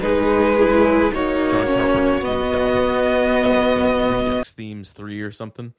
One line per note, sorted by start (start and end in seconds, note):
0.00 1.11 G#3
0.00 0.56 D#4
0.00 1.13 G#4
0.00 1.12 B4
0.58 1.13 E4
1.13 2.21 A#3
1.13 1.66 D#4
1.13 4.43 F#4
1.13 2.24 C#5
1.66 2.21 C#4
2.21 4.43 B3
2.21 4.43 D#5